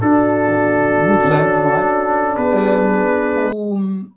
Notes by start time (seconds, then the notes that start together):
0.00 D4 F#4 A4
1.22 C#4
2.36 B3 G#4 B4